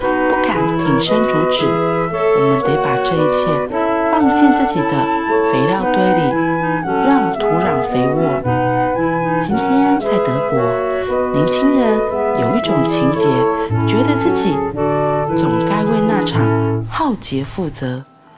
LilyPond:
<<
  \new Staff \with { instrumentName = "flute" } { \time 4/4 \tempo 4 = 114 b'4. cis''8 dis''4 e''4~ | e''4 fis''4 d''4 e''4 | fis''4 a''2 fis''4 | gis''4 fis''4 e''4 dis''8 e''8 |
fis''4 gis''4 fis''4 e''4~ | e''4 dis''2 e''4~ | e''8 d''8 cis''4 a'2 | d''4 b'2 a'4 | }
  \new Staff \with { instrumentName = "saxophone" } { \time 4/4 fis'4 gis'8 ais'8 b'2 | cis''2 b'4 a'4~ | a'2 cis''4 b'4~ | b'4 a'4 gis'4 fis'4 |
b'2 ais'4 b'4 | cis''4 b'2. | gis'4 a'4 e'4 fis'8 gis'8 | a'2 gis'4 e'4 | }
  \new Staff \with { instrumentName = "clarinet" } { \time 4/4 dis'4 e'4 fis'4 gis'4 | a'4 fis'2 e'4 | d'4 e'2 dis'4 | e'8 dis'8 cis'4 b4. cis'8 |
dis'4 e'8 dis'8 cis'4 gis'4 | fis'2. b4 | e'2 cis'2 | fis'4 e'4. d'8 cis'4 | }
  \new Staff \with { instrumentName = "tuba" } { \time 4/4 b4 e4 b4 e4 | a4 ais4 b4 cis'4 | d'4 cis'4 a4 b4 | e4 fis4 gis8 ais8 b4 |
b,4 e4 fis4 gis4 | ais4 b4. a8 gis8 fis8 | e4 a4 a,4 fis4 | d4 e2 a,4 | }
>>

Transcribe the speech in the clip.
不敢挺身阻止。我们得把这一切放进自己的肥料堆里，让土壤肥沃。今天在德国，年轻人。有一种情结，觉得自己总该为那场浩劫负责。